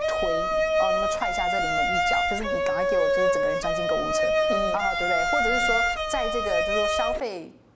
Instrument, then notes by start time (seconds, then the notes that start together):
violin
0.00 D#5
1.19 F5
2.42 C#5
3.62 D#5
4.79 F5
5.96 D#5